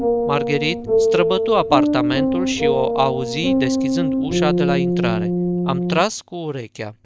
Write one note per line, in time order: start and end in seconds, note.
0.00 0.86 A#3
0.87 1.70 A3
1.70 2.13 D4
2.13 2.56 C4
2.59 3.42 A#3
3.42 4.28 C4
4.30 6.01 F3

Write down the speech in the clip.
Margherit străbătu apartamentul și o auzi deschizând ușa de la intrare. Am tras cu urechea.